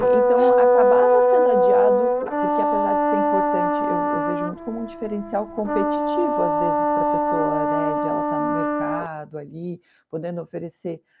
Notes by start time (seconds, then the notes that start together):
0.00 B3
2.26 D4
4.52 E4
5.64 D4